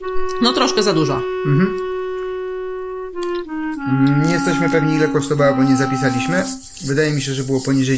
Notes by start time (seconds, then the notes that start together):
0.00 F#4
3.12 F4
3.44 D#4
3.76 C#4
5.34 C4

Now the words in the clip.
no troszkę za dużo. Mm, Nie jesteśmy pewni ile kosztowała, bo nie zapisaliśmy. Wydaje mi się, że było poniżej